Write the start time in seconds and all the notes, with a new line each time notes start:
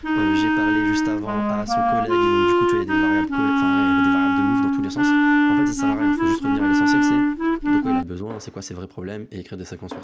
0.03 D#4
1.23 G#3
1.67 A#3
2.07 F4
2.85 D#4
3.28 C#4
4.94 D4
5.74 C#4
5.96 D4
6.16 E4
6.39 C#4
6.58 D4
7.36 E4
7.62 D4
7.81 C4